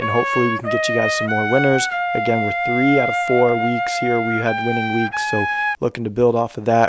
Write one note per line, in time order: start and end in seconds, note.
0.00 0.62 C#5
0.64 1.27 D#5
1.27 1.91 F#5
1.91 4.45 F5
4.45 5.09 G5
5.11 5.75 G#5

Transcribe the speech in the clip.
And hopefully we can get you guys some more winners. Again, we're three out of four weeks here. We had winning weeks, so looking to build off of that.